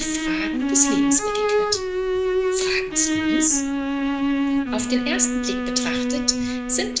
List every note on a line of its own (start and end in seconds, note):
0.00 0.57 D#4
0.61 1.19 C#4
1.19 1.73 G#4
1.73 2.90 F#4
2.91 3.49 D#4
3.50 4.65 C#4
4.65 6.98 B3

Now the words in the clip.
Fragen des Lebens begegnet. Fragen des Lebens? Auf den ersten Blick betrachtet sind